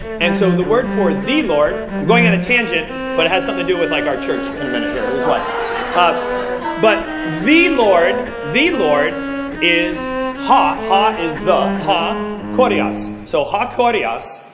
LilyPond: \new Staff \with { instrumentName = "cello" } { \time 4/4 \tempo 4 = 145 a8 g8 f8 d8 g4 c'8 ais8 | a8 g8 f4 ais4 c'4 | cis'4 d'4 cis'4 d'4 | b4 ais4 b2 |
e'4 dis'4 cis'4 b4 | ais4 c'4 cis'4 dis'4 | c'4 cis'4 a4 ais8 gis8 | g8 dis8 gis4 gis,2 | }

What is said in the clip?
And so the word for the Lord, I'm going on a tangent, but it has something to do with like our church in a minute here. What. Uh, but the Lord, the Lord is ha, ha is the, ha, kurios. So ha kurios